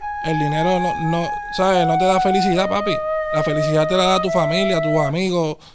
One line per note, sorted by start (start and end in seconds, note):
0.00 1.69 G#5
1.69 2.54 F#5
2.54 4.25 D#5
4.25 5.11 E5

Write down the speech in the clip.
el dinero no, no, ¿sabes? No te da felicidad, papi. La felicidad te la da tu familia, tus amigos,